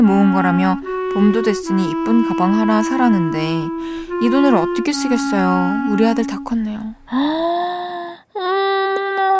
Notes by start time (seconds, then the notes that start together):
0.00 C#4
0.81 F#4
1.63 E4
4.07 F4
4.87 C#4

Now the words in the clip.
모은 거라며 봄도 됐으니 이쁜 가방 하나 사라는데 이 돈을 어떻게 쓰겠어요. 우리 아들 다 컸네요.